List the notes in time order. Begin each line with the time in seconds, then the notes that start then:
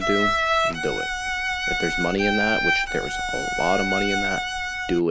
0.00 E5
0.74 F#5
2.18 G5
2.86 F#5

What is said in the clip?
do, do it. If there's money in that, which there's a lot of money in that, do